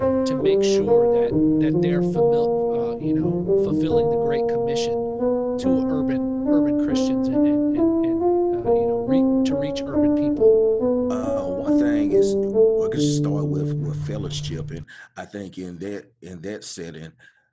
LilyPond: \new Staff \with { instrumentName = "tuba" } { \time 4/4 \tempo 4 = 139 c'4 g4 ais4 dis4 | f4 ais2 dis8 f8 | g8 dis8 ais2. | b4 c'2 d'4 |
c'4 d'4 e'4 f'4 | ais4 c'4 cis'4 d'4 | a4 b4 cis'4 d'4 | g4 a4 d2 | }